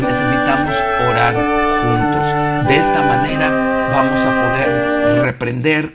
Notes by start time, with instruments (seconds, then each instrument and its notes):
0.00 tuba B3, cello D4, oboe D5, flute G5
0.65 tuba C#4, cello A4, oboe E5
1.30 tuba D4, oboe D5, flute F#5
1.96 tuba D3, cello D4, oboe A4
2.63 tuba G3, oboe B4, flute G5
3.26 tuba C4, cello C4, flute D#5
3.33 oboe G4
4.61 tuba A#3, cello D4, flute D5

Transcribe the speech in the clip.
necesitamos orar juntos. De esta manera vamos a poder reprender